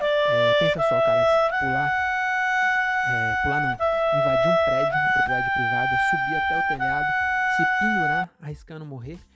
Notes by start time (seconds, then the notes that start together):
0.00 D5
0.77 E5
1.50 F#5
3.78 E5
4.91 F#5
5.26 G5
6.78 F#5